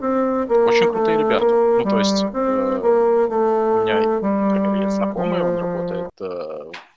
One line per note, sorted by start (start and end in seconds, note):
0.00 0.47 C4
0.48 0.92 A#3
0.92 1.38 A3
1.38 1.83 A#3
1.83 2.30 G3
2.33 2.80 C4
2.82 3.28 A#3
3.28 4.21 A3
4.21 5.14 G3
5.15 6.09 F3